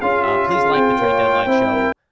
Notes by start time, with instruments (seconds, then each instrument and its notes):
0.00 tuba C#4, trombone F4, horn G#4, trumpet F5
0.23 horn G4, trumpet E5
0.50 horn G#4, trumpet F5
0.73 tuba C4, trumpet G5
0.98 tuba A#3, horn C#5
1.45 tuba C4, trombone E4, horn C5
1.70 horn A#4